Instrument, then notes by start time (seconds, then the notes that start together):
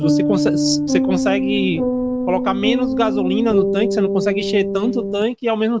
tuba
0.00 D4
0.87 C4
1.77 B3
2.61 C4
3.49 G3